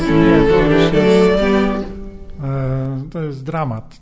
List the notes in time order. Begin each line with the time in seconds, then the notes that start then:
0.00 A2 C#4 E4 A4
0.47 D3 D4 F#4
0.68 E3 G4
0.92 F#3 A3 A4 D5
1.35 G3 B3 G4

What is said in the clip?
Nie, to już jest. E, to jest dramat.